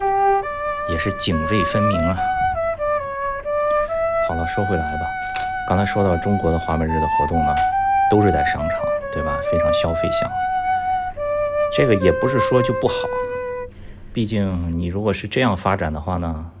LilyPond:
\new Staff \with { instrumentName = "flute" } { \time 4/4 \tempo 4 = 140 g'4 d''2 cis''4 | d''8 e''8 fis''4 e''8 d''8 cis''4 | d''4 e''4 fis''2~ | fis''1 |
a''4 fis''4 g''4 fis''4 | e''8 d''8 cis''4 d''4 e''4 | fis''2 d''2 | c''2 b'2 | }